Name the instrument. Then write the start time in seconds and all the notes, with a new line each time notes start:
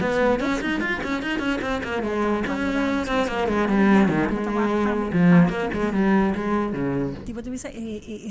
cello
0.00 B3
0.40 C#4
0.61 D#4
0.80 F4
1.03 C#4
1.22 D#4
1.39 C#4
1.61 C4
1.83 A#3
2.02 G#3
2.46 C#4
3.07 C4
3.27 A#3
3.47 G#3
3.68 G3
4.08 D#3
4.29 G#3
5.12 F3
5.48 A#3
5.73 G#3
5.93 G3
6.35 G#3
6.73 C#3